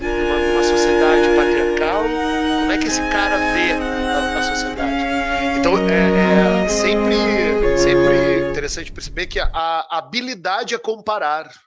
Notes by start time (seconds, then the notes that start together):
0.00 D4 F4 A#4 G#5
1.91 D#4 F#5
2.86 C4 G#4 G#5
3.80 F#5
4.77 C#4 F5
5.70 F#3 A#4 D#5
6.22 C4
6.42 A#3
6.66 G#3 C4 G#4
7.62 C#3 F4 C#5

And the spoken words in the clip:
numa, numa sociedade patriarcal. Como é que esse cara vê a, a sociedade, né? Então é, é sempre, sempre interessante perceber que a, a habilidade é comparar.